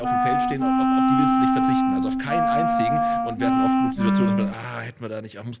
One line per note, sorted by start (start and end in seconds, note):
0.00 0.56 B3
0.56 2.25 C4
2.25 3.37 A#3
3.37 3.93 C4
3.94 4.50 G3